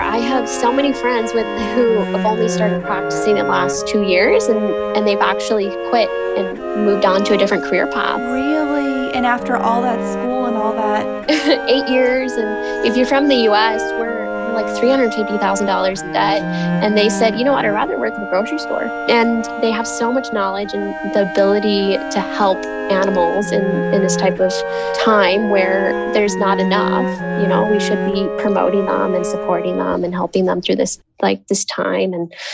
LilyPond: <<
  \new Staff \with { instrumentName = "clarinet" } { \time 4/4 \tempo 4 = 64 cis''2. f''4 | dis''2 cis''4 dis''4 | f''2 dis''2 | g''4 gis''4 g''4 f''4~ |
f''4 g''2 f''4~ | f''2 g''2 | gis''2 g''4 gis''4 | ais''4 gis''4 dis''2 | }
  \new Staff \with { instrumentName = "horn" } { \time 4/4 gis'4 ais'4. c''8 cis''4~ | cis''8 c''4. ais'4 gis'4~ | gis'2 ais'4 gis'4 | ais'4 gis'4 g'4 c''4 |
ais'1~ | ais'1 | gis'4 c''4 cis''4 b'4 | ais'8 c''8 cis''2. | }
  \new Staff \with { instrumentName = "horn" } { \time 4/4 f'2 fis'4 gis'4~ | gis'2 f'8 fis'8 f'8 dis'8 | cis'2. c'4 | cis'4 dis'2. |
d'4 dis'2 d'4~ | d'2 dis'2~ | dis'4 gis'4 ais'4 f'4 | fis'4 gis'2. | }
  \new Staff \with { instrumentName = "cello" } { \time 4/4 cis'8 c'8 ais8 gis8 fis8 f8 dis8 cis8 | gis2 ais4 c'4 | cis'2 g4 gis4 | ais4 b4 ais4 gis4 |
ais4 dis8 f8 g8 dis8 ais4~ | ais2 dis'4~ dis'16 cis'8. | c'4 f4 ais4 gis4 | fis4 f8 fis8 gis2 | }
>>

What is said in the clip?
I have so many friends with who have only started practicing in the last two years and and they've actually quit and moved on to a different career path. Really? And after all that school and all that? Eight years. And if you're from the US, we're, we're like $350,000 in debt. And they said, you know what, I'd rather work at a grocery store. And they have so much knowledge and the ability to help animals in in this type of time where there's not enough you know we should be promoting them and supporting them and helping them through this like this time and